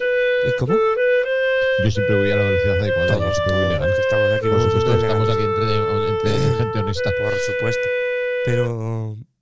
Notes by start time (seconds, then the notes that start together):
0.00 B4
0.66 A4
0.96 B4
1.24 C5
1.94 B4
2.84 C5
3.18 D5
3.80 C5
4.41 A4
6.95 B4